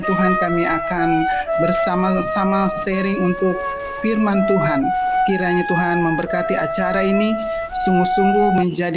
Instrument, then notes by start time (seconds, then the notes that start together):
flute
0.01 D#5
0.46 E5
0.95 F#5
1.46 E5
1.90 D#5
2.90 C#5
4.32 E5
4.80 F#5
5.28 G#5
6.25 E5
7.69 F#5